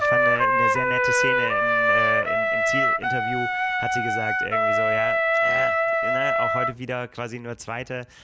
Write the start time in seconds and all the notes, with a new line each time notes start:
0.00 D5
0.39 C5
0.74 B4
1.49 D5
2.25 E5
3.02 F#5
4.50 E5